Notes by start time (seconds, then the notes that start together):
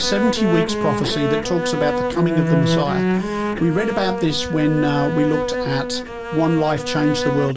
0.00 B3
0.36 A3
0.67 G#3
1.10 A3
1.43 B3
2.14 E3
2.86 F#3
3.21 G#3
3.58 A#3
4.28 B3
6.05 A#3
6.77 B3